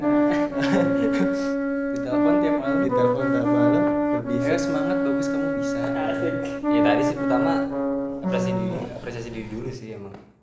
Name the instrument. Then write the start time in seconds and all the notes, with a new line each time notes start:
bassoon
0.00 D4
0.49 C#4
2.09 D4
2.61 C#4
2.88 B3
3.17 C#4
3.42 D4
4.23 C#4
6.61 D4
7.14 C#4
7.68 C#3
8.23 F#3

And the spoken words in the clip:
Nah, ditelepon tiap malam Di telepon tiap malam ayo berbisa. semangat bagus kamu bisa asik. Ya tadi sih pertama apresiasi diri, apresiasi diri dulu sih emang.